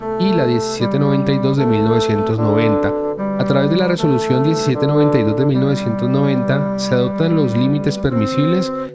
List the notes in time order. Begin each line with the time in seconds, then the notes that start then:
0.00 A3
0.79 G3
1.56 A3
2.36 D3
3.17 G3
3.97 A3
4.72 D3
5.53 G3
8.08 C4